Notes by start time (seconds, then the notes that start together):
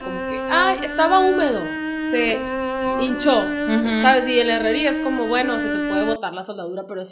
0.00 C4
0.77 D4
1.52 D#4
2.31 C4
3.07 D4
3.87 D#4
5.40 D4